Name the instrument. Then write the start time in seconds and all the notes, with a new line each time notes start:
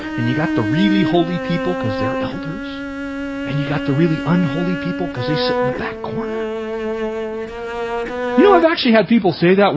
cello
0.00 D#4
1.14 C4
2.32 C#4
5.15 B3
5.78 A3
7.48 A#3
8.09 B3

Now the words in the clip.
And you got the really holy people because they're elders. And you got the really unholy people because they sit in the back corner. You know, I've actually had people say that.